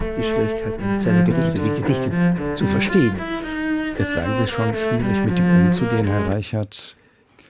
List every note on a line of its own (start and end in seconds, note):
0.00 0.79 A3
0.79 1.04 G3
1.04 1.30 F3
1.31 1.56 E3
1.56 1.83 D3
1.88 2.10 C3
2.10 2.37 F3
2.38 2.59 D3
2.59 2.85 G3
2.88 3.15 F4
3.18 3.43 E4
3.43 3.95 D#4
3.97 4.23 D4
4.23 4.49 C4
4.49 4.73 A#3
4.73 4.99 A3
5.02 5.28 G3
5.28 5.77 F3
5.77 6.04 A#3
6.05 6.31 G#3